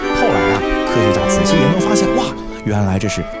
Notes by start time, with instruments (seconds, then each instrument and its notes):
0.00 cello B3, viola D4, violin G4 G5
0.30 violin F5
0.59 cello C4, viola D#4, violin D#5
0.88 viola F4, violin C5
1.15 cello G3, viola G4, violin D5
1.46 viola D4, violin B4
1.75 cello C3, viola E4, violin G4 C5